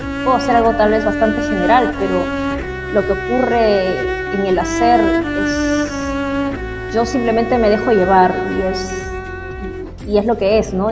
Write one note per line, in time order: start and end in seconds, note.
0.00 0.65 C#4
0.66 1.93 D4
1.93 2.58 C#4
2.61 4.57 F#4
4.58 5.22 E4
5.22 5.88 D4
5.88 6.53 C#4
6.55 9.82 F#4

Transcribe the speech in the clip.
puedo hacer algo tal vez bastante general, pero lo que ocurre en el hacer es, yo simplemente me dejo llevar y es, y es lo que es, ¿no?